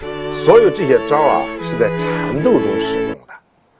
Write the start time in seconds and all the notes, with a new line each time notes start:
0.00 D3 F#4 A4 D5
0.77 A3 E4 C#5
1.56 E3 G#4 B4
1.97 D4
2.36 A2 C#4 E4 A4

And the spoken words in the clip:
所有这些招啊是在缠斗中使用的。